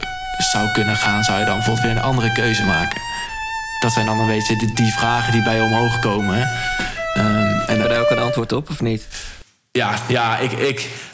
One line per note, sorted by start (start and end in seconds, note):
0.00 2.19 F#5
2.19 2.92 G5
2.92 3.28 A#5
3.28 4.74 A5
4.74 6.18 G5
6.18 6.91 F#5
6.96 7.68 E5
7.68 8.41 D5